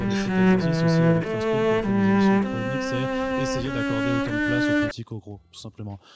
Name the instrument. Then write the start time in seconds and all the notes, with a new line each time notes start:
cello
0.00 G3
0.28 F#3
0.60 E3
1.24 A3
1.83 G3
2.42 C4
3.66 C#4
4.29 D4